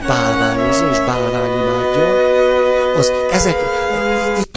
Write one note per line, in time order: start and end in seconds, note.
0.00 1.12 A#3
0.00 1.11 C#4
0.00 1.12 C#5
0.00 0.56 F#5
0.57 1.11 E5
1.11 3.33 B3
1.11 3.33 F#4
1.11 4.44 B4
1.11 3.31 D#5
3.31 3.88 A#3
3.31 4.44 G#4
3.31 4.42 F5
3.88 4.44 G#3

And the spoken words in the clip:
bálványozza és bálványimádja, az ezek, itt